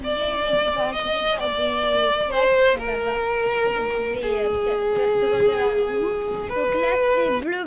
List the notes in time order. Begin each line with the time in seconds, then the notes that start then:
0.03 D5
0.92 D#5
1.39 D5
2.30 C5
2.79 A#4
4.21 G#4
6.49 B4